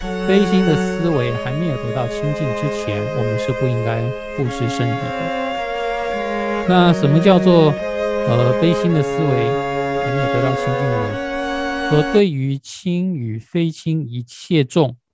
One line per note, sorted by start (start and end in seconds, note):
0.00 1.09 F#3
0.00 1.13 A4
0.00 2.22 C#5
0.00 1.10 F#5
1.09 4.43 G#3
1.09 5.57 G#4
1.09 4.45 D#5
2.22 4.44 C5
4.44 4.99 C#4
4.44 7.79 C#5
4.44 6.67 F5
4.99 5.55 C4
5.55 6.11 A#3
5.55 7.78 A#4
6.13 6.65 G#3
6.65 7.76 F#3
6.65 8.89 D#5
7.78 8.89 G#3
7.78 11.10 G#4
7.78 8.88 C5
8.88 10.02 C#3
8.88 12.20 C#5
8.88 11.11 F5
10.03 10.55 C#4
10.55 11.10 B3
11.10 12.20 A#3
11.10 12.20 C#4
11.10 12.20 F#5